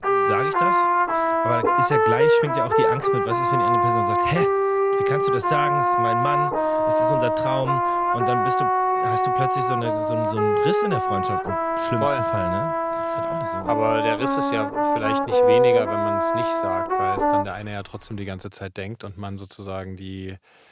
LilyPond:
\new Staff \with { instrumentName = "trombone" } { \time 4/4 \tempo 4 = 110 g'4 f'4 e'4 f'8 a'8 | ais'8 e'8 a'8 g'8 f'2 | g'2 f'2 | dis'2 f'4 fis'4~ |
fis'2 dis'4 gis'4 | fis'4 e'2.~ | e'4 d'4 cis'4 d'8 cis'8 | b4 e'2 fis'8 d'8 | }